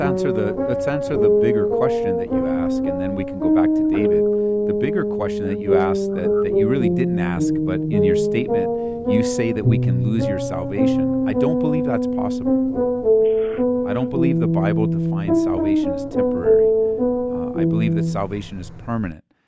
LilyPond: \new Staff \with { instrumentName = "tuba" } { \time 4/4 \tempo 4 = 106 fis4 cis'4 gis4 ais4 | c'4 cis'4 dis'4 gis4~ | gis2 g4 gis8 g8 | f4 dis4 gis4 ais4 |
b4 b,4 cis'4 c'4 | b2 c'8 b8 a4 | b4 e2 e'8 dis'8 | cis'8 b8 a4 b4 e4 | }